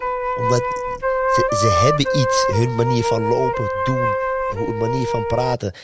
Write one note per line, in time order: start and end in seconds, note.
0.00 0.99 B4
1.01 1.48 C5
1.48 1.98 D5
2.04 2.52 C5
2.52 3.53 A#4
3.53 4.54 C5
4.55 5.54 A#4